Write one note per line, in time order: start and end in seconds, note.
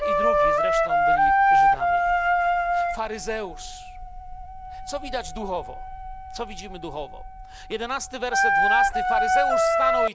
0.00 0.57 D5
0.57 0.87 E5
0.88 1.16 F5
1.16 1.75 G5
1.78 2.96 F5
2.96 8.30 F#5
8.30 8.89 G5
8.92 9.50 F#5
9.50 10.08 E5